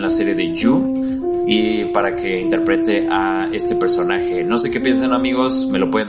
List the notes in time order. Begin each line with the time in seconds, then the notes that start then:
0.00 E4
0.61 C4
1.21 F4
2.41 E4
3.58 F4
4.79 C4